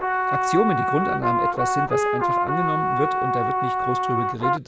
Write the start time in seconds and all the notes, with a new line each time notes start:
0.00 F#4
1.22 F4
1.57 F#4
1.90 G#4
2.20 F4
2.47 F#4
4.42 F4